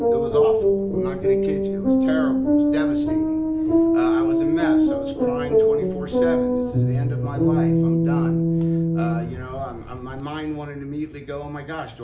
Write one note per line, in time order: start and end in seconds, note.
0.00 0.31 A#3
0.31 0.61 A3
0.61 0.91 G3
0.92 1.22 F#3
1.22 1.83 G3
1.84 2.45 C4
2.45 3.06 D4
3.06 3.67 D#4
3.69 4.58 E4
4.58 4.85 D#4
4.85 5.16 C#4
5.18 5.49 B3
5.50 5.79 A3
5.79 6.10 F#3
6.12 6.73 B3
6.73 7.34 B2
7.36 9.20 E3